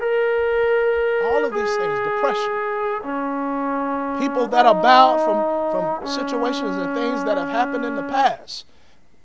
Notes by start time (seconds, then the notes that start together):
0.00 A#4
1.51 G#4
3.02 C#4
4.51 D#4
6.02 C#4